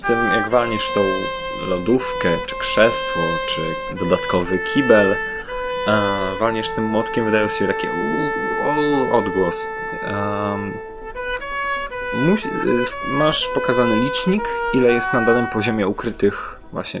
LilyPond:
\new Staff \with { instrumentName = "oboe" } { \time 4/4 \tempo 4 = 121 g'4 c''2. | b'4 c''2. | b'4 a'2 b'4~ | b'4 a'2.~ |
a'1~ | a'2~ a'8 b'8 cis''4 | b'4 a'8 b'8 cis''4 b'4~ | b'4 ais'4 fis'2 | }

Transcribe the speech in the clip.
tym, jak walniesz tą lodówkę, czy krzesło, czy dodatkowy kibel, e, walniesz tym młotkiem, wydają się taki odgłos. Um, masz pokazany licznik, ile jest na danym poziomie ukrytych właśnie